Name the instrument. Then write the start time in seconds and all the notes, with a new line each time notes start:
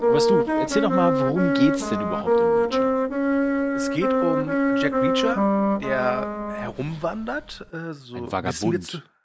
bassoon
0.00 A#3
0.46 D#4
0.69 C#4
0.88 C4
1.34 C#4
1.79 G#3
2.24 A#3
2.70 C4
3.09 C#4
4.00 C4
4.45 C#4
4.91 C4
5.35 G3
5.81 G#3